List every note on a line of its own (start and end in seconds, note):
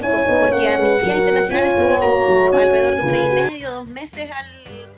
0.00 0.25 C#4
0.00 0.25 E4
0.00 0.76 C#5
0.00 0.51 G#5
0.25 0.51 B3
0.25 0.49 D#4
0.49 0.76 A#3
0.49 0.99 C#4
0.49 1.50 F#5
0.76 1.01 G#3
0.76 1.02 B4
1.02 1.51 F#3
1.02 1.49 F#4
1.02 1.50 A#4
1.49 1.76 C#4
1.49 1.99 F4
1.49 2.98 C#5
1.49 2.00 G#5
1.77 2.00 B3
2.00 2.25 A#3
2.00 3.00 F#4
2.00 2.51 A#5
2.27 2.52 F#3
2.51 3.01 C#4
2.51 3.49 G#5
2.98 3.49 C#3
2.98 3.27 F4
2.98 3.48 B4
3.27 3.49 F#4